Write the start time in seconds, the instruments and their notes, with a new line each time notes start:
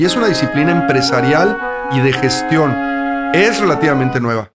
0.00 bassoon C4, clarinet D#4, oboe G#4, flute D#5
0.54 bassoon C#4, clarinet C#4, flute F5
1.05 bassoon A#3, oboe F#4, flute F#5
1.58 clarinet B3, bassoon B3, flute G#5
1.84 clarinet C#4
2.09 bassoon C4, clarinet D#4, oboe G#4, flute F#5
2.62 bassoon C#4, clarinet C#4, flute F5
3.65 bassoon A3, oboe A4, flute F#5
3.92 bassoon G#3, oboe B4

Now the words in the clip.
Y es una disciplina empresarial y de gestión. Es relativamente nueva.